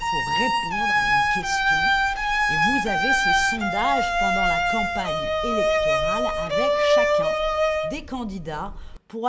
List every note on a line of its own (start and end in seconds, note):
0.00 0.71 A#5
0.71 1.43 G#5
1.43 2.15 G5
2.16 2.85 G#5
2.85 3.58 G5
3.60 5.04 F5
5.04 6.49 D#5
6.50 7.22 D5
7.22 7.94 D#5